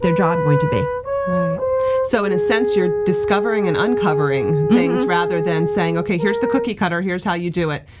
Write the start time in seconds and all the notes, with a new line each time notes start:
0.00 B4
1.04 C#5
1.58 C5
2.11 G#4
6.18 A#4